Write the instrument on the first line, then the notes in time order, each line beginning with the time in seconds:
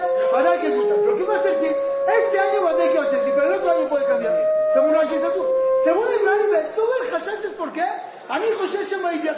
horn
0.00 C5
0.59 G#4
1.20 C#5
2.69 C5
2.98 C#5
3.60 C5
3.91 C#5
4.21 D#5
5.08 C#5
5.38 C5
6.02 G#4